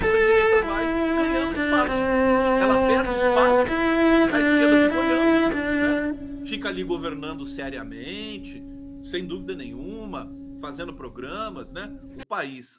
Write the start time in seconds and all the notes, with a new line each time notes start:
0.02 A4
0.62 E4
1.55 D4
1.87 C4
3.05 B3
3.68 E4
4.30 D4
4.90 E4
5.52 D4
6.11 C#4